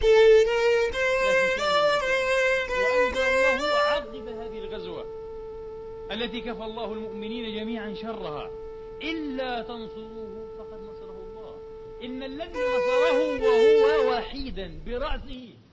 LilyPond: \new Staff \with { instrumentName = "violin" } { \time 4/4 \tempo 4 = 134 a'4 ais'4 c''4. d''8~ | d''8 c''4. b'4 c''4 | d''4 a'2.~ | a'1~ |
a'1~ | a'1~ | a'1 | b'2 a'2 | }